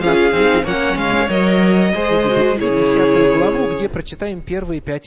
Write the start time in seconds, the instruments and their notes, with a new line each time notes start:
0.00 cello C#4, viola F4, violin G#4 F5
0.31 cello C4, viola D#4
0.63 cello A#3, viola C#4, violin C#5 F#5
0.96 cello G#3, violin F5
1.29 cello F#3, viola A#4, violin D#5
1.93 cello G#3, viola G#4, violin C5
2.27 viola F#4
2.56 cello C#3, viola E4, violin G#4 C#5